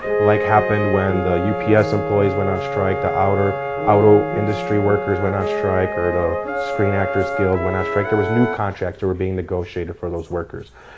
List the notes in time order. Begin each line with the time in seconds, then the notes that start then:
0.00 G#3 G#4 C5 D#5
0.52 F#3
1.04 F3 C#5 F5
1.62 D#3
2.15 C#3
3.77 D#3
4.30 F3
4.86 F#3
5.37 G#3 D#5
5.91 C5
6.44 C#4 C#5 F5
7.50 E4 G#4 E5
8.04 A4 F#5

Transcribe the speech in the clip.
like happened when the UPS employees went on strike, the outer auto industry workers went on strike, or the Screen Actors Guild went on strike. There was new contracts that were being negotiated for those workers.